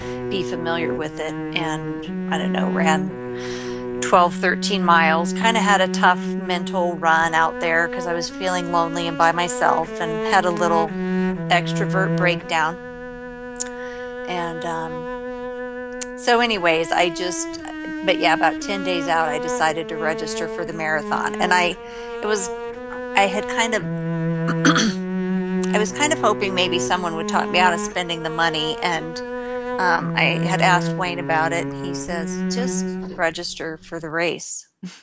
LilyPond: \new Staff \with { instrumentName = "cello" } { \time 4/4 \tempo 4 = 58 b,4 dis4 fis4 b,4 | fis2. b4 | cis'4 b8 a8 gis8 fis8 e4 | b1 |
e'4 dis'4 cis'8 b8 a4 | gis4 ais4 b4 e4 | fis4 b,4 gis4 ais4 | b4 e4 cis4 fis4 | }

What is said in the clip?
be familiar with it and i don't know ran 12, 13 miles. Kind of had a tough mental run out there because I was feeling lonely and by myself and had a little extrovert breakdown. And um, so, anyways, I just, but yeah, about 10 days out, I decided to register for the marathon. And I, it was, I had kind of, I was kind of hoping maybe someone would talk me out of spending the money. And um, I had asked Wayne about it. He says, just register for the race.